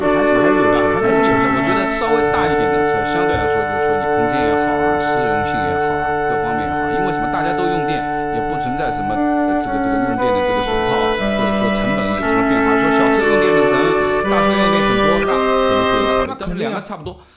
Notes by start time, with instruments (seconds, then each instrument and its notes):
0.00 bassoon D4, clarinet F#4, oboe A4, flute D5
0.99 bassoon A3, clarinet C#4, flute E5
2.02 bassoon D3, clarinet D4, flute F#5
9.13 bassoon D4
9.65 bassoon C#4
10.17 bassoon B3, oboe B4
10.65 bassoon A3
11.17 bassoon G3, flute E5
12.19 bassoon A3, clarinet C#4, oboe A4
13.20 bassoon D3, clarinet F#4, flute D5
14.22 bassoon G3, clarinet G4, oboe B4
15.24 bassoon C4, oboe C5, flute D#5